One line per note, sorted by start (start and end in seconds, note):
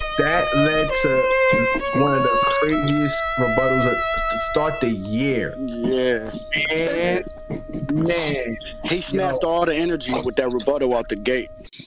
0.00 0.90 D#5
0.90 1.79 C5
1.79 2.69 C#5
2.70 4.92 E5
4.92 11.63 D#5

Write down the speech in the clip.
That led to one of the craziest rebuttals of, to start the year. Yeah, And man, he snatched all the energy with that rebuttal out the gate.